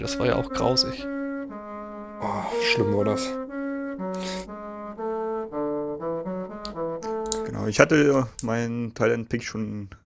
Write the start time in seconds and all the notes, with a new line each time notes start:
0.00 C#4
0.47 C4
0.97 C#4
1.49 G#3
2.49 A#3
2.97 C4
3.47 C#4
3.97 F#3
4.46 G#3
4.96 A3
5.50 D3
5.98 E3
6.24 F#3
6.48 G#3
6.73 E3
7.01 A3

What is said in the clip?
Das war ja auch grausig. Oh, schlimm war das. Genau, ich hatte meinen Talent-Pick schon